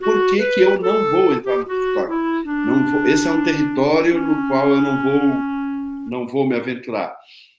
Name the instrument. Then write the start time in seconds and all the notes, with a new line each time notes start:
clarinet
0.00 F#4
0.38 B4
0.81 A4
1.43 G4
1.65 F#4
2.06 E4
2.44 D4
4.10 C#4